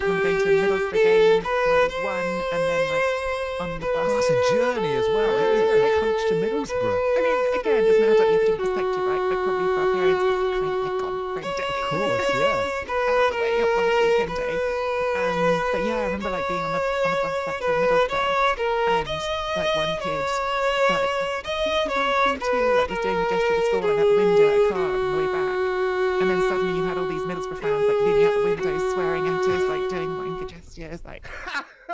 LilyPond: \new Staff \with { instrumentName = "violin" } { \time 4/4 \tempo 4 = 63 g'4 a'8 b'8 c''2 | b'4 a'2 b'4 | a'4 fis'2. | cis''4. b'8 ais'4 b'4~ |
b'4 cis''4. b'8 cis''8 ais'8 | dis''4 cis''4. dis''8 cis''8 b'8 | ais'4 gis'4 fis'2~ | fis'4 gis'4 fis'2 | }